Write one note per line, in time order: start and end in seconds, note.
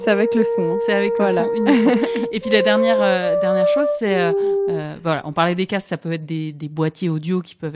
0.00 2.40 A#4
2.41 3.21 C5
3.21 4.01 D5
4.04 4.84 G4